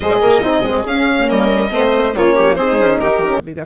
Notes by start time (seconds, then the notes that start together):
0.00 G#3 G#4 C5 D#5
0.21 A#3 A#4
0.41 C4 D#4 G#4
0.62 G#3 C4
0.84 C#4 F5
1.27 G3 A#4 D#5
1.70 A3 C4 C5
2.14 A#3 C#4 F4 C#5
2.35 G4
2.55 C4 D#4 G#4 C5
2.79 C#4
3.00 D#4 G4 A#4
3.22 D#3 C#4